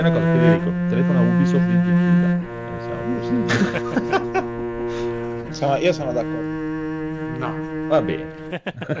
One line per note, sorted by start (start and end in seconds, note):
0.00 0.59 E3
0.59 2.40 F3
2.41 5.44 A#2
5.48 8.51 D#3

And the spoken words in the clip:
una cosa, Federico, telefona a Ubisoft di che chiuda. E siamo a posto. Sono- io sono d'accordo. No. Va bene.